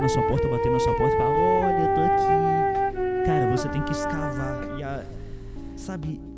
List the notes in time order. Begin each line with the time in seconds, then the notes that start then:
0.00 A4
0.35 A#4
0.99 A4
1.62 G4
2.92 F#4
3.56 D4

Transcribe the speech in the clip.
na sua porta, bater na sua porta e falar: "Olha, tô aqui". Cara, você tem que escavar e a sabe,